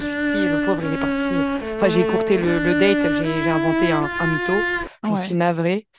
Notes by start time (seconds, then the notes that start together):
0.00 D4
0.82 C#4
1.60 A3
2.45 D4
3.24 E4
4.02 F4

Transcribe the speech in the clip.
celui-ci, le pauvre, il est parti. Enfin, j'ai écourté le, le date, j'ai inventé un, un mytho. J'en suis navrée.